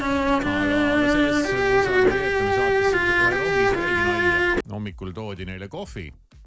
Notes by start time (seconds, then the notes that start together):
0.00 C#4
0.42 D4
1.44 G4
1.86 F#4
2.10 G4
2.93 F4
3.31 G4
3.74 F4